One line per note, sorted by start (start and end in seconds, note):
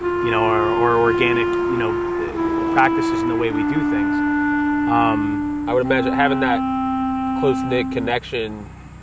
0.00 2.31 F4
2.32 3.47 E4
3.47 5.78 D4
5.80 8.10 C4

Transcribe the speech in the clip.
You know, or, or organic. You know, practices in the way we do things. Um, I would imagine having that close knit connection